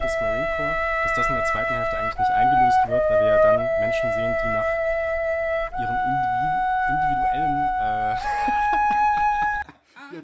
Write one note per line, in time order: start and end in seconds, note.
0.00 2.14 E5
2.15 2.86 F#5
2.87 3.57 D#5
3.57 5.71 E5
5.71 8.20 F#5
8.20 9.62 G#5